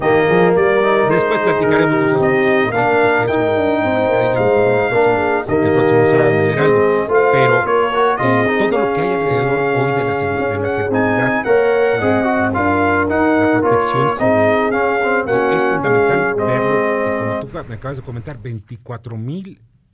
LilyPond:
<<
  \new Staff \with { instrumentName = "trumpet" } { \time 4/4 \tempo 4 = 110 dis''4 d''4 c''4 ais'4 | dis''4 f''4 g''2 | f''2 dis''2~ | dis''4 f''4 cis''4 dis''4 |
f''2.~ f''8 fis''8 | gis''4 fis''2 f''4 | fis''4 cis''4 dis''4 f''4 | fis''4 f''4 dis''2 | }
  \new Staff \with { instrumentName = "horn" } { \time 4/4 g'8 gis'8 ais'4. gis'4 g'8~ | g'4 ais'2 c''4~ | c''4 ais'8 gis'8 g'2 | gis'4 c''4 ais'4 gis'4~ |
gis'1~ | gis'4 cis''4 dis''4 ais'4~ | ais'2 gis'2 | fis'4 gis'2. | }
  \new Staff \with { instrumentName = "trombone" } { \time 4/4 ais4. dis'2~ dis'8~ | dis'4 d'4 dis'2~ | dis'4 d'4 ais2 | c'4 f'4. fis'8 f'8 dis'8 |
cis'1 | dis'4 ais'4 gis'8 fis'8 f'4 | dis'4 f'4 dis'4 cis'8 c'8 | cis'2 c'2 | }
  \new Staff \with { instrumentName = "tuba" } { \time 4/4 dis8 f8 g4 gis4 dis4 | c'4 ais4 dis'8 d'8 c'8 ais8 | gis4 ais4 dis2 | gis4 a4 ais4 c'4 |
cis'4 cis2 cis'4 | c'4 ais4 c'4 d'4 | dis'4 ais4 c'4 cis'4 | ais4 gis8 fis8 gis2 | }
>>